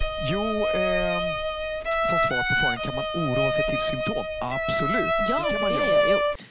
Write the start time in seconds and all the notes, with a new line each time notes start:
0.00 D#5
1.84 E5
2.30 F#5
2.76 D#5
4.50 E5
5.43 D5